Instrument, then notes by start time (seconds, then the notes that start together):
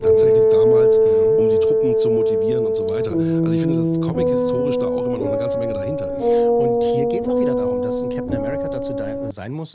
tuba
0.00 A3
3.09 E3
4.14 B3
5.21 C#4
6.20 A#3
7.24 B3
8.28 C#4